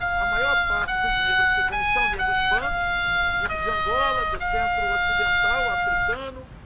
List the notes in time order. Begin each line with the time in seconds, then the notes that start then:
0.00 F5
0.87 F#5
1.71 G#5
2.18 F#5
2.61 F5
3.49 D#5
4.40 F5